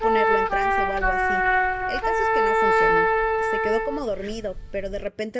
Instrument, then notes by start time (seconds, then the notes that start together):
oboe
0.00 A4
0.49 G4
1.00 F#4
2.02 A4